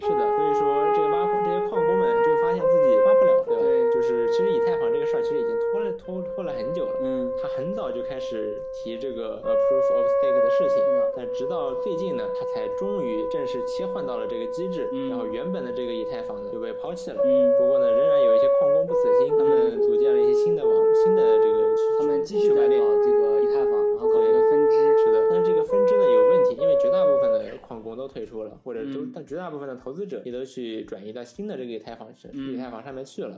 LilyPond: \new Staff \with { instrumentName = "horn" } { \time 4/4 \tempo 4 = 70 gis'2 ais'4 c''4 | ais'2. c''4~ | c''2. cis''4~ | cis''4 b'2.~ |
b'1 | cis''2 b'8 a'8 gis'4 | a'2 gis'2 | a'2 b'4 cis''4 | }